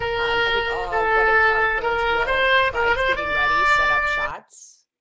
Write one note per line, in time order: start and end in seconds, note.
0.00 0.87 A#4
0.91 1.81 A4
1.82 2.26 A#4
2.26 2.71 C5
2.74 2.96 A#4
2.96 3.16 C5
3.16 4.29 D5